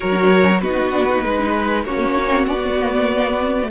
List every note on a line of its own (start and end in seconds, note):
0.00 0.64 F#3
0.00 0.62 F#4
0.00 0.60 A#4
0.00 0.60 C#5
0.60 1.23 B3
0.60 0.92 D#4
0.60 1.24 F#4
0.60 1.84 B4
0.92 1.07 D4
1.07 1.85 D#4
1.23 1.84 G#3
1.23 1.85 B4
1.84 2.46 A#3
1.84 2.46 C#4
1.84 3.69 F#4
1.84 2.46 C#5
2.46 3.69 B3
2.46 3.69 D5